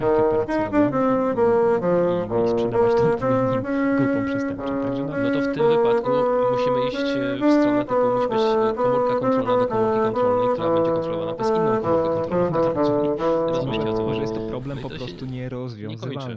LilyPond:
\new Staff \with { instrumentName = "bassoon" } { \time 4/4 \tempo 4 = 132 dis4 dis'8 d'8 c'4 ais4 | f4 ais,4 ais4 c'4 | cis'2 cis4~ cis16 cis'8.~ | cis'16 ais4 b2 cis'8.~ |
cis'16 d'4 b4 a4 b8.~ | b16 c'8 b8 a4 b4 e8.~ | e4 a4 e4 f8 e8 | d4 e4 a,2 | }